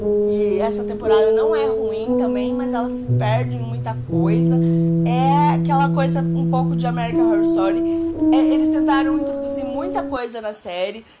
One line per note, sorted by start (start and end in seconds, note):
0.00 1.02 G#3
1.04 2.06 A3
2.06 3.07 B3
3.07 4.09 B2
4.09 7.11 E3
7.11 8.13 E4
8.17 9.15 D#4
9.15 10.16 C#4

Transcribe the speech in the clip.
E essa temporada não é ruim também, mas ela se perde em muita coisa. É aquela coisa um pouco de American Horror Story. É, eles tentaram introduzir muita coisa na série,